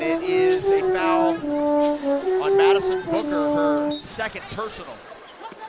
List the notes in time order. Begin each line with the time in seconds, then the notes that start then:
0.00 E4
0.21 F#4
0.62 G4
0.80 F#4
0.98 E4
1.41 D4
2.00 C#4
2.22 F#4
2.42 G4
2.81 F#4
3.06 E4
3.21 D4